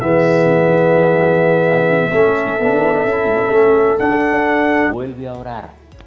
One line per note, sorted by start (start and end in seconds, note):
0.00 2.12 E3
0.00 2.11 B3
0.00 2.11 G#4
0.00 3.98 E5
2.11 2.58 A3
2.11 2.59 C#4
2.11 4.92 A4
2.58 3.04 B3
2.58 3.07 D4
3.04 3.51 C#4
3.04 3.51 E4
3.51 3.98 A3
3.51 3.98 C#4
3.99 4.93 D4
3.99 4.94 D4
3.99 4.92 F#5